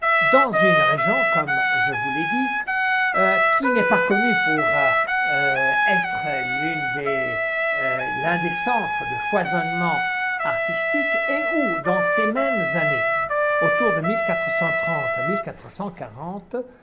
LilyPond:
\new Staff \with { instrumentName = "trumpet" } { \time 4/4 \tempo 4 = 124 e''4 dis''4 e''4 fis''4 | gis''4. fis''4 e''4 b'8~ | b'8 fis''4 e''4 fis''4 gis''8~ | gis''8 fis''2 e''4.~ |
e''8 gis''2. fis''8~ | fis''4. e''2~ e''8~ | e''8 d''4 e''2 d''8~ | d''4 e''2. | }